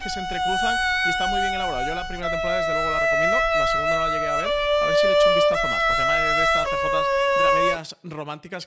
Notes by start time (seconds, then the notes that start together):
0.00 F#5
2.22 E5
4.44 D5
5.54 E5
6.65 C#5